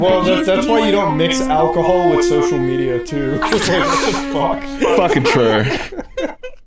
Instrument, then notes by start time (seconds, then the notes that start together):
viola
0.00 D#4
0.52 D4
1.07 C4
1.58 F4
3.08 D#4
3.61 C#4